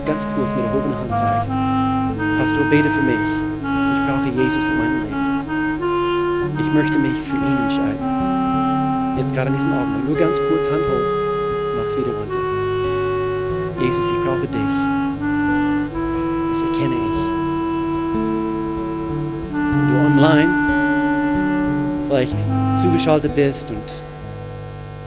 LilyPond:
\new Staff \with { instrumentName = "clarinet" } { \time 4/4 \tempo 4 = 83 gis4. ais8 c'4 dis'4~ | dis'4 cis'4 dis'4 cis'8 dis'8 | f'4 dis'4 cis'4 c'4~ | c'4 cis'4 gis'2~ |
gis'4 fis'2 f'4 | cis'4 d'4 e'2~ | e'2. d'4~ | d'2. c'4 | }